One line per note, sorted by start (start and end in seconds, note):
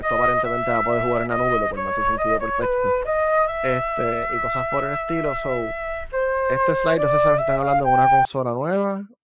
0.01 0.44 D#5
0.44 1.29 E5
1.29 1.72 D#5
1.76 2.17 C#5
2.17 2.39 D#5
2.39 2.60 C#5
2.60 3.04 B4
3.04 3.47 D#5
3.47 6.08 E5
6.12 6.97 C5
6.97 7.38 D5
7.38 7.59 E5
7.60 7.82 F5
7.84 8.25 G5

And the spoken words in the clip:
Esto aparentemente va a poder jugar en la nube, lo cual me hace sentido perfecto. Este, y cosas por el estilo. So, este slide no se sabe si están hablando de una consola nueva,